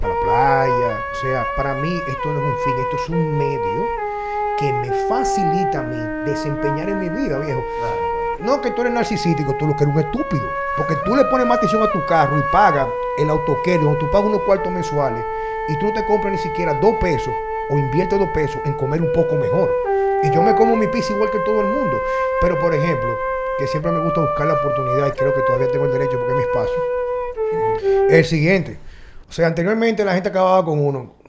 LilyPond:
\new Staff \with { instrumentName = "flute" } { \time 4/4 \tempo 4 = 68 ais'8 b'8 cis''4. b'4 ais'8~ | ais'8 gis'4 g'4 dis'4.~ | dis'8 ais'4 gis'2 cis''8~ | cis''8 dis''4 cis''4 b'4.~ |
b'8 a'2.~ a'8~ | a'4. b'4 g'4 c''8~ | c''2. d''4~ | d''8 c''8 b'2 a'8 g'8 | }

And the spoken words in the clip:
para la playa. O sea, para mí esto no es un fin, esto es un medio que me facilita a mí desempeñar en mi vida, viejo. Claro, claro. No que tú eres narcisístico, tú lo que eres un estúpido. Porque tú le pones más atención a tu carro y pagas el autoquero, donde tú pagas unos cuartos mensuales y tú no te compras ni siquiera dos pesos o inviertes dos pesos en comer un poco mejor. Y yo me como mi pizza igual que todo el mundo. Pero, por ejemplo, que siempre me gusta buscar la oportunidad y creo que todavía tengo el derecho porque es mi espacio. El siguiente. O sea, anteriormente la gente acababa con uno.